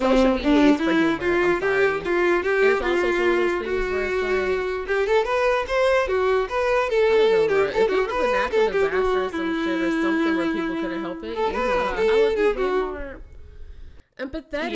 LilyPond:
\new Staff \with { instrumentName = "violin" } { \time 4/4 \tempo 4 = 148 c'4 d'4 e'4 f'4 | g'4 f'4 g'4 f'4~ | f'4 fis'2. | g'8 a'8 b'4 c''4 fis'4 |
b'4 a'4. g'8 a'8 fis'8 | b'4 a'8 g'8 fis'4 e'4~ | e'1 | a'8 b'4 a'4 gis'8 fis'4 | }